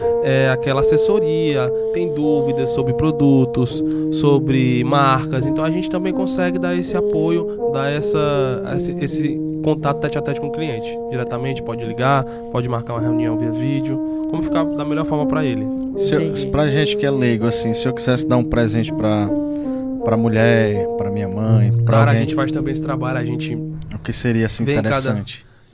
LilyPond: \new Staff \with { instrumentName = "tuba" } { \time 4/4 \tempo 4 = 81 ais4 a2 ais4~ | ais4 dis2~ dis16 dis'8.~ | dis'16 c'4 gis4 ais8 gis8 g8 f16~ | f16 dis4 ais2~ ais8.~ |
ais4. dis'2 d'8~ | d'8 c'4 g4 gis4 ais8~ | ais8 dis4 dis'8 d'8 c'8 ais8 gis8 | ais4 ais,4 dis2 | }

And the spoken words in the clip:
é, aquela assessoria, tem dúvidas sobre produtos, sobre marcas. Então a gente também consegue dar esse apoio, dar essa, esse, esse contato tete a tete com o cliente. Diretamente, pode ligar, pode marcar uma reunião via vídeo. Como ficar da melhor forma para ele. Se eu, pra gente que é leigo, assim, se eu quisesse dar um presente pra, pra mulher, pra minha mãe, pra Cara, alguém, a gente faz também esse trabalho, a gente... o que seria, assim, Vem cada- interessante?